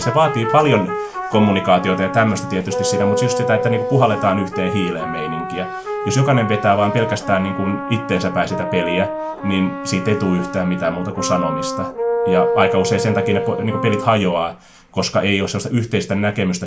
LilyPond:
\new Staff \with { instrumentName = "trombone" } { \time 4/4 \tempo 4 = 136 e'8 gis'8 a'8 dis'8 gis'8 fis'8 e'4 | cis'2 b2~ | b4~ b16 cis'4 gis'4 fis'8.~ | fis'4~ fis'16 gis'4 fis'4 dis'8.~ |
dis'16 cis'2. dis'8.~ | dis'4~ dis'16 cis'2~ cis'8.~ | cis'4~ cis'16 c'4.~ c'16 ais4~ | ais2. c'4 | }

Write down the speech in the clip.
Se vaatii paljon kommunikaatiota ja tämmöistä tietysti siinä, mutta just sitä, että niinku puhalletaan yhteen hiileen meininkiä. Jos jokainen vetää vaan pelkästään niinku itteensä päin sitä peliä, niin siitä ei tule yhtään mitään muuta kuin sanomista. Ja aika usein sen takia ne niinku pelit hajoaa, koska ei ole sellaista yhteistä näkemystä